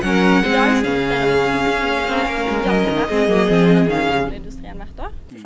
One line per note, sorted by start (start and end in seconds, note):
0.00 0.42 F#3
0.00 0.43 C#4
0.00 0.42 A#4
0.00 0.81 F#5
0.42 0.84 G#3
0.42 0.84 C4
0.42 2.25 G#4
0.83 1.65 C#3
0.83 3.07 C#4
0.83 2.66 F5
1.67 2.08 C#4
2.08 2.26 C4
2.26 2.46 A#3
2.26 3.07 A#4
2.49 2.64 G#3
2.64 2.84 F#3
2.64 3.89 D#5
2.89 3.10 D#3
3.08 3.28 G#3
3.08 3.29 C4
3.08 4.29 G#4
3.28 3.48 F#3
3.28 3.47 A#3
3.47 3.87 F3
3.47 3.88 C4
3.87 4.08 D#3
3.87 4.30 C#4
3.87 4.29 F5
4.09 4.29 C#3